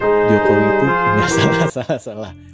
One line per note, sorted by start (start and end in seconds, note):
0.00 0.40 G#3
0.00 0.87 D#4
0.00 1.30 G#4
0.00 1.70 C5
0.43 0.85 G3
0.85 1.27 F3
0.85 1.30 F4
1.27 1.69 E3
1.27 1.70 G4
1.27 1.70 A#4